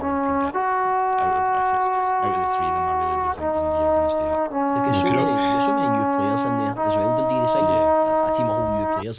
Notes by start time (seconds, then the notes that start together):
0.00 C#4
0.53 F#4
3.37 D#4
4.50 C#4
6.76 D#4